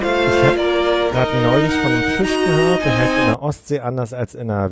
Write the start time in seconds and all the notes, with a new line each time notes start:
0.00 A3 F4 C5 F5
0.55 A#3 A#4 D5
1.12 D#4 D#5
1.68 F#5
2.23 F#4 D#5 A#5
2.78 C4 D#4 G#5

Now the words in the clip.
ich habe gerade neulich von einem Fisch gehört, der heißt in der Ostsee anders als in der